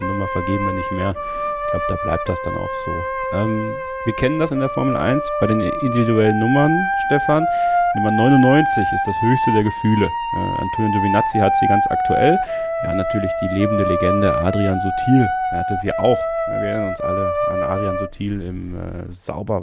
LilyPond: \new Staff \with { instrumentName = "flute" } { \time 4/4 \tempo 4 = 106 c''2 d''2 | c''1 | d''2. g''4~ | g''4 f''4 g''2 |
a''4 ais''2 a''4 | g''4 fis''4 e''2 | d''4. e''8 fis''2 | e''2 d''2 | }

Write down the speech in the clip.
Nummer vergeben wir nicht mehr. Ich glaube, da bleibt das dann auch so. Ähm, wir kennen das in der Formel 1 bei den individuellen Nummern, Stefan. Nummer 99 ist das höchste der Gefühle. Äh, Antonio Giovinazzi hat sie ganz aktuell. Ja, natürlich die lebende Legende Adrian Sutil. Er hatte sie auch. Ja, wir erinnern uns alle an Adrian Sutil im äh, Sauber